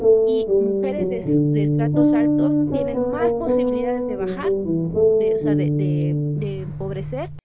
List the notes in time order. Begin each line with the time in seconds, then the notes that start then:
0.00 A3
0.47 G3
0.99 F#3
1.25 D3
1.93 D4
2.70 C#4
2.94 B3
3.18 A#3
3.46 B3
4.18 F#3
4.42 G3
4.65 E3
4.94 A3
5.40 D3